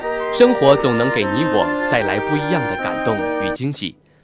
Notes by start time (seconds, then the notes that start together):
0.00 A#3 G4 D#5 A#5
0.19 C6
0.41 D5 A#5
0.83 F4
1.19 C4 D#4 C5 A5
1.60 D4 F4
1.99 D#4 G4 A#4 G5
2.36 D4 F4
2.76 C4 D#4 D#5
3.16 A#3 D5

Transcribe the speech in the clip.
生活总能给你我带来不一样的感动与惊喜。